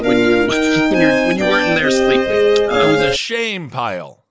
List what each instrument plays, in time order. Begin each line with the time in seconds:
0.00 tuba D4, horn F4, clarinet A#4, violin F5
0.47 tuba D#4, horn D#4, violin G5
0.90 tuba C4, clarinet C5, violin G#5
1.35 tuba B3, horn D4, clarinet D5, violin G5
1.80 tuba C4, horn G4, clarinet C5, violin D#5
2.26 tuba G#3, horn G#4
2.70 tuba C#4, clarinet C#5, violin F5
2.97 clarinet C5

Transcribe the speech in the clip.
when you when you're when you weren't in there sleeping. Um, it was a shame pile.